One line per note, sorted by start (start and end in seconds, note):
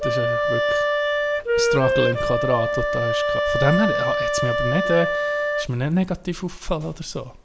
0.00 1.41 D5
1.45 1.78 A#4
1.78 2.13 C5
2.14 5.67 D5